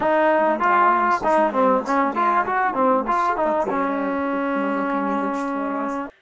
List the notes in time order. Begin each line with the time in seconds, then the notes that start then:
0.00 D#4
0.59 F4
1.23 D#4
1.52 C4
1.86 C#4
2.15 F4
2.45 F#4
2.74 C4
3.07 F4
3.36 D#4
3.69 C#4